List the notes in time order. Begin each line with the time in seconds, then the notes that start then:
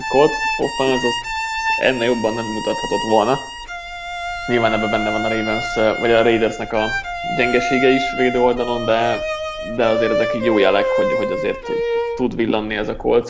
0.00 A5
0.62 A#5
1.23 A5
1.82 A#5
3.67 F5
6.74 G5
7.03 F5
8.56 D#5
9.79 D5
10.39 C5
11.62 A#4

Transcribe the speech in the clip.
Colts offense az ennél jobban nem mutathatott volna. Nyilván ebben benne van a Ravens, vagy a Raidersnek a gyengesége is védő oldalon, de, de azért ezek így jó jelek, hogy, hogy azért tud villanni ez a Colts